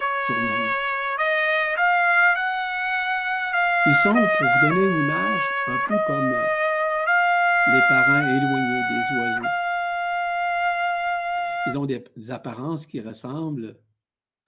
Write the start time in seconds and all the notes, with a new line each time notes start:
0.00 C#5
1.17 D#5
1.76 F5
2.35 F#5
3.53 F5
4.14 D#5
4.42 F5
4.70 C#5
5.89 D#5
7.06 F5
8.21 F#5
9.42 F5